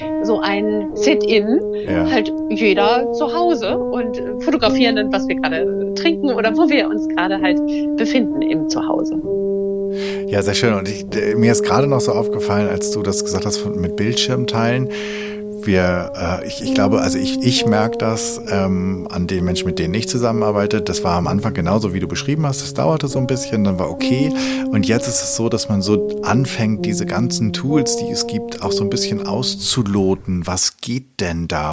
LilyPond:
\new Staff \with { instrumentName = "tuba" } { \time 4/4 \tempo 4 = 65 dis'4 gis4 dis'4 ais4 | b4 c'4 g4 dis'4 | d'4 dis'4 g2 | gis1~ |
gis4 cis'4 c'4 ais4 | gis4 fis4 gis4 cis4~ | cis4 cis'4 c'4 cis'4 | gis8 fis8 f4 ais4 g4 | }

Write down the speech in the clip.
so ein Sit-in, ja. halt jeder zu Hause und fotografieren dann, was wir gerade trinken oder wo wir uns gerade halt befinden im Zuhause. Ja, sehr schön. Und ich, mir ist gerade noch so aufgefallen, als du das gesagt hast mit Bildschirmteilen wir, äh, ich, ich glaube, also ich, ich merke das ähm, an den Menschen, mit denen ich zusammenarbeite. Das war am Anfang genauso, wie du beschrieben hast. Das dauerte so ein bisschen, dann war okay. Und jetzt ist es so, dass man so anfängt, diese ganzen Tools, die es gibt, auch so ein bisschen auszuloten. Was geht denn da?